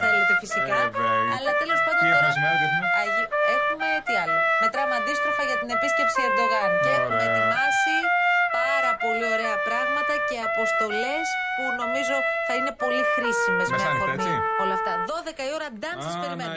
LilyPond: \new Staff \with { instrumentName = "trumpet" } { \time 4/4 \tempo 4 = 127 f''4 e''8 d''8 cis''4 d''8 e''8 | f''4 g''4 f''8 e''8 d''4 | g''8 f''8 e''4 d''2 | e''4 c''4 d''4 e''4 |
g''4 f''4 e''4 f''8 e''8 | d''2 e''4 fis''4~ | fis''4 e''2 d''4 | ais'4 c''4 a'2 | }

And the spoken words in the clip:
θέλετε φυσικά. Ε, βέβαια. Αλλά τέλος πάντων Τι τώρα. έχουμε σήμερα, τι έχουμε; Αγίου- Έχουμε τι άλλο. Μετράμε αντίστροφα για την επίσκεψη Ερντογάν. Και Ωραία. έχουμε ετοιμάσει πάρα πολύ ωραία πράγματα και αποστολές που νομίζω θα είναι πολύ χρήσιμες με Μεσάνυχτα, αφορμή έτσι; όλα αυτά. 12 η ώρα ντάν σας Α, περιμένουμε.